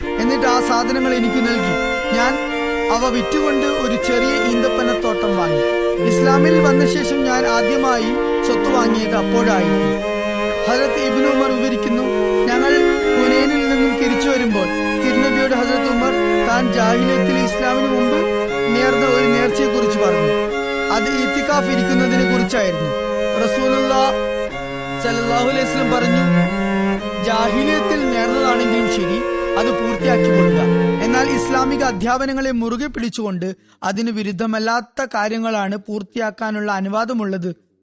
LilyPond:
<<
  \new Staff \with { instrumentName = "violin" } { \time 4/4 \tempo 4 = 60 ais'4 f''2 dis''4 | f''8 dis''8 d''4 c''4 d''4 | ais'4 dis''2.~ | dis''8 f''4. fis''8 gis''8 fis''8 f''8~ |
f''8 dis''2 f''4 dis''8~ | dis''8 f''4 fis''4 dis''4.~ | dis''8 f''2~ f''8 dis''4 | f''4 cis''4 c''8 ais'4. | }
  \new Staff \with { instrumentName = "violin" } { \time 4/4 f'4. c''4 ais'8 c''4~ | c''4 ais'4 a'4 ais'4 | f'4 ais'4 c''2 | ais'8 gis'4 ais'4 c''4 cis''8~ |
cis''4 c''16 ais'16 c''4 cis''4 c''8~ | c''8 cis''2 c''4.~ | c''8 cis''2~ cis''8 c''4~ | c''4. ais'8 a'4 f'4 | }
  \new Staff \with { instrumentName = "viola" } { \time 4/4 d'4 c'4 d'4 g'4 | f'1 | d'4 dis'4 gis'2 | fis'8 f'8 dis'8 cis'4 dis'4 cis'8 |
f'8 ais'4 gis'2~ gis'8~ | gis'4. ais'4 gis'4.~ | gis'2.~ gis'8 g'8 | f'2 dis'8 cis'4. | }
  \new Staff \with { instrumentName = "cello" } { \time 4/4 ais4 a4 ais2 | a4 ais4 f4 ais4~ | ais8 gis8 g4 gis8 ais8 c'8 gis8~ | gis8 cis'8 c'8 ais4 gis4 ais8 |
gis8 fis4 gis4 cis4 gis8~ | gis8 cis'4 fis4 gis4.~ | gis8 cis4 dis8 f8 g8 gis4 | a4 ais4 f4 ais,4 | }
>>